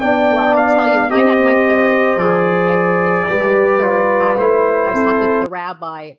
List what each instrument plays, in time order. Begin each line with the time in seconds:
0.00 tuba B3, trombone D4, horn D5, trumpet G5
0.56 trumpet F5
1.09 tuba C4, trombone G4, horn C5, trumpet D#5
2.16 tuba F3, trombone G#4, trumpet D5
3.28 tuba G3, trombone G4, horn B4
3.81 trombone F4
4.37 tuba A3, trombone E4, trumpet C5
4.93 tuba C4, horn A4